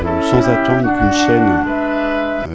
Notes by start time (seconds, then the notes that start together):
0.00 C#4 E4 A4 E5
0.42 G4
0.82 D4 F#4 F#5
1.62 G#3 B4 E5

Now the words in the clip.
sans attendre qu'une chaîne